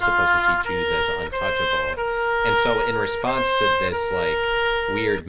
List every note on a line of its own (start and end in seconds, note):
0.00 0.64 F4
0.64 1.29 A#4
1.32 1.96 C5
1.96 3.26 A#4
3.26 3.91 C5
3.91 5.21 A#4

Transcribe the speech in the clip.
supposed to see jews as untouchable? And so in response to this like weird